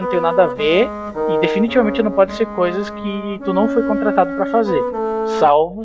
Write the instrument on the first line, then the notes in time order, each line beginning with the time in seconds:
bassoon
0.00 B3
0.57 G#3
1.13 D#3
1.65 C#3
2.27 G#3
3.38 C#4
4.64 B3
4.91 A3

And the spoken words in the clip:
não tem nada a ver e definitivamente não pode ser coisas que tu não foi contratado para fazer, salvo